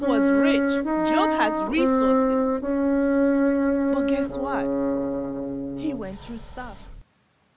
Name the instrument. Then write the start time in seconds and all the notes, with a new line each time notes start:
bassoon
0.00 C#4
0.84 D#4
1.75 C4
2.61 C#4
4.28 C#3